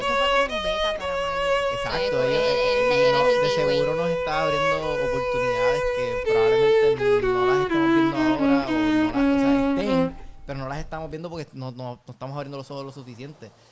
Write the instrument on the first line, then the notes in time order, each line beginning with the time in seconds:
violin
0.00 C#5
0.49 D#5
0.99 C#5
1.91 B4
4.31 C#5
4.82 B4
6.24 A4
6.98 G#4
7.22 F#4
7.69 E4
8.14 D#4
8.38 C#4
8.67 D#4
9.13 C#4
9.84 C4